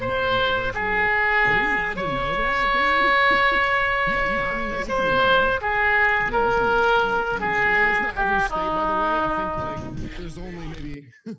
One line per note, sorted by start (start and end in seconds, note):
0.00 0.72 C5
0.74 1.96 G#4
1.96 4.85 C#5
4.88 5.60 C5
5.61 6.32 G#4
6.32 7.40 A#4
7.40 8.12 G#4
8.15 8.49 G4
8.49 9.93 D#4